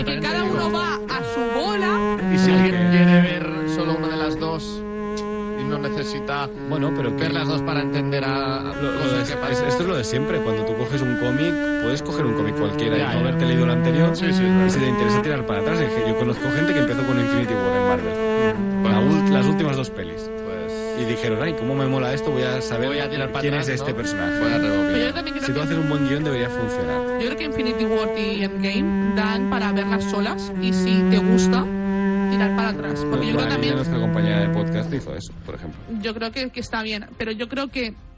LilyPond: \new Staff \with { instrumentName = "cello" } { \time 4/4 \tempo 4 = 55 gis4 ais8 gis8 fis8 f8 dis4 | gis2 cis2 | cis'8 b8 a4 d'4 d4 | e4 fis8 gis8 a4 d'8 cis'8 |
b8 a8 g4 a2~ | a2 d'4 cis'4 | b4 a4 g2 | fis4 g4 d4 e4 | }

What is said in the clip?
y que cada uno va a su bola. Y si Bueno, alguien que- quiere ver solo uno de las dos y no necesita Bueno, pero que... ver las dos para entender a, Lo- lo cosas de- que pasan. es- esto es lo de siempre. Cuando tú coges un cómic, puedes coger un cómic cualquiera Ya, y no ya. haberte leído el anterior. Sí, sí, es verdad. Y si te interesa tirar para atrás, yo conozco gente que empezó con Infinity War en Marvel. Bueno, ult- las últimas dos pelis. pues Y dijeron, ay, cómo me mola esto, voy a saber voy a tirar para quién atrás, es este ¿no? personaje. Voy a. Pero yo también creo Si tú que, haces un buen guion, debería funcionar. yo creo que Infinity War y Endgame dan para verlas solas y si te gusta, tirar para atrás. Porque yo creo Marina, también nuestra compañera de podcast, hizo eso, por ejemplo. yo creo que, que está bien, pero yo creo que